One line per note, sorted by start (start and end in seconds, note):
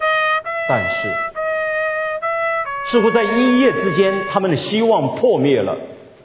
0.00 0.43 D#5
0.45 1.33 E5
1.34 2.21 D#5
2.21 2.65 E5
2.65 4.41 C#5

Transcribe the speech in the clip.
但是，似乎在一夜之间，他们的希望破灭了。